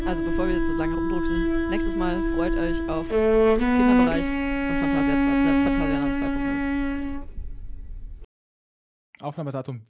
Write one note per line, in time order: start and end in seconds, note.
0.00 3.10 E4
3.10 3.59 A3
3.59 4.11 B3
4.11 7.21 C#4